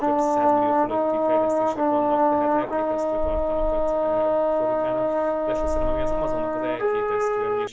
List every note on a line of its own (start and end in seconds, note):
0.00 0.88 D4
0.88 1.76 D#4
1.76 2.67 D4
2.69 6.79 D#4
6.79 7.67 G#4